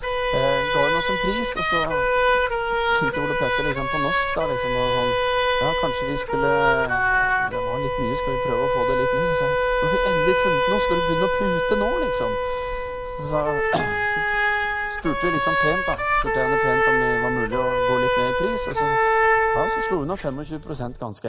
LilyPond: \new Staff \with { instrumentName = "oboe" } { \time 4/4 \tempo 4 = 96 b'2~ b'8 dis''8 b'4 | ais'4 b'4 cis''4 b'4~ | b'2 ais'4 fis'4 | b'1~ |
b'1~ | b'4. a'8 gis'2 | cis''4. d''8 a'2 | b'2 a'2 | }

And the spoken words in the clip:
eh, ga hun oss en pris, og så begynte Ole Petter liksom på norsk. da, liksom, og sånn, ja, kanskje vi skulle Det var litt mye, skal vi prøve å få det litt ned? Så sa jeg nå har vi endelig funnet noe, skal du begynne å prute nå, liksom? Så, så, spurte vi liksom pent, da. Spurte jeg henne pent om det var mulig å gå litt ned i pris. Og så, ja, så slo hun av 25% ganske